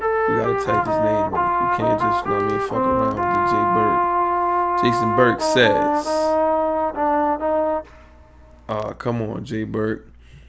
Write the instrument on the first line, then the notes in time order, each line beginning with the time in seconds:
trombone
0.00 A4
0.43 G4
0.66 F4
0.86 D#4
1.35 F4
1.80 D#4
1.99 F4
2.24 G4
2.72 C4
3.16 F4
5.39 D#4
5.62 D4
6.04 D#4
6.94 D4
7.39 D#4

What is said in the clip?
We gotta type his name in. You can't just, you know I mean, fuck around with the J Burke. Jason Burke says, "Ah, uh, come on, J Burke.